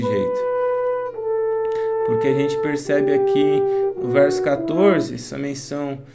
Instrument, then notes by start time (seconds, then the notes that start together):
horn
0.00 B4
1.14 A4
2.85 G4
3.95 F#4
4.54 E4